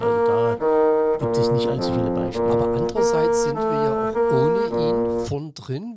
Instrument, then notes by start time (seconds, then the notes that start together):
bassoon
0.00 A#3
0.59 D#3
1.19 A#2
1.76 F2
2.32 A#2
2.95 A#3
3.53 A3
4.13 A#3
4.69 A#2